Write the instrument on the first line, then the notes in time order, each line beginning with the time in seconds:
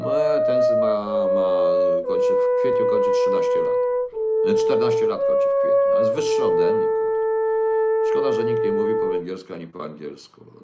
horn
0.00 D#5
1.04 C#5
2.04 B4
4.12 A4
5.15 C#5
6.14 A4